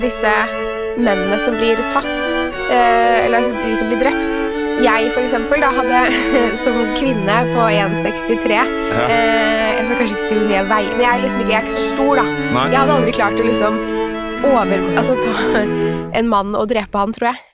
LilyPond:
<<
  \new Staff \with { instrumentName = "violin" } { \time 4/4 \tempo 4 = 119 e''2 fis''8 g''8 a''4 | g''4 fis''8 e''8 d''4 g''4~ | g''4 fis''2 g''4 | fis''2 gis''2~ |
gis''4 e''4 fis''4 g''4 | fis''2 e''2 | fis''4 e''8 d''8 cis''4. a'8 | e''4. dis''16 cis''16 b'8 a'8 gis'4 | }
  \new Staff \with { instrumentName = "violin" } { \time 4/4 cis''2 d''4 e''4 | d''4 cis''4 b'2 | a'2. b'4 | cis''4 b'2.~ |
b'4 a'2 b'4 | a'4 b'2 a'4~ | a'4 gis'4 e'2~ | e'4 a'4 b'8 dis'8 e'4 | }
  \new Staff \with { instrumentName = "viola" } { \time 4/4 a'1 | d'8 e'8 fis'2 e'4~ | e'4 d'2~ d'16 e'8.~ | e'4 dis'4 e'2~ |
e'2 d'2~ | d'2. cis'4 | d'8 cis'8 b4 a2~ | a8 b8 cis'4 fis8 b4. | }
  \new Staff \with { instrumentName = "cello" } { \time 4/4 a2 d'4. cis'8 | b4 ais4 b4 e'4 | cis'4 d'4. cis'8 b4 | a4 b4 e2 |
e'4 cis'4 d'4 b8 cis'8 | d'8 cis'8 b8 a8 g4 a4 | d4 e4 a,4 a4~ | a8 gis8 fis8 e8 dis8 b,8 e4 | }
>>